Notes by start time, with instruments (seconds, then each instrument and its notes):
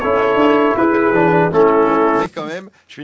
0.00 tuba C#4, trombone E4, horn A4, trumpet C#5
0.35 tuba D4
0.76 tuba E4, horn G#4, trumpet B4
1.11 tuba E3, trombone D4
1.51 tuba A3, trombone C#4, horn E4, trumpet A4